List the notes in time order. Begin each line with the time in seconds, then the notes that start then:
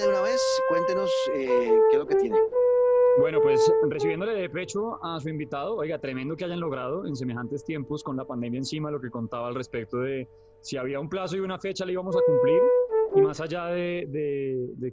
0.00 C5
1.46 B4
1.66 A4
2.08 G4
2.30 A4
2.52 B4
3.32 A4
3.97 G#4
4.16 A4
12.10 B4
12.89 A4
13.12 G4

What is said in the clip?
de una vez, cuéntenos eh, qué es lo que tiene. Bueno, pues recibiéndole de pecho a su invitado, oiga, tremendo que hayan logrado en semejantes tiempos con la pandemia encima, lo que contaba al respecto de si había un plazo y una fecha le íbamos a cumplir, y más allá de, de,